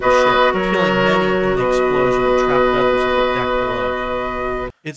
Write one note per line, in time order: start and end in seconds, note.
0.00 0.53 B3
0.00 4.67 F#4
0.00 0.53 B4
0.00 0.53 D#5
0.53 1.57 F#3
0.53 1.57 A#4
0.53 1.55 C#5
1.55 4.70 B2
1.55 4.70 B4
1.55 4.68 D#5